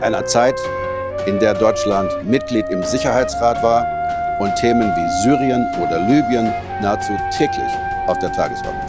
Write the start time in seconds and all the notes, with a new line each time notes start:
0.00 C5
1.10 D5
2.25 D#5
3.29 F5
6.67 G5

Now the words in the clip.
einer Zeit, in der Deutschland Mitglied im Sicherheitsrat war und Themen wie Syrien oder Libyen nahezu täglich auf der Tagesordnung